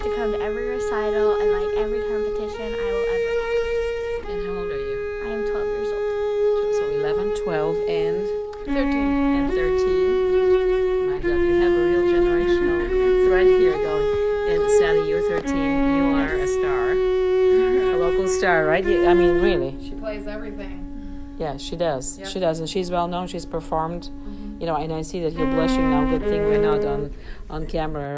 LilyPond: \new Staff \with { instrumentName = "viola" } { \time 4/4 \tempo 4 = 71 gis'2. ais'4~ | ais'4 gis'2.~ | gis'2~ gis'16 cis'4 fis'8.~ | fis'4~ fis'16 f'2 fis'8.~ |
fis'16 gis'2 cis'4 fis'8.~ | fis'2~ fis'16 f'4 cis'8.~ | cis'1~ | cis'2 c'4 gis4 | }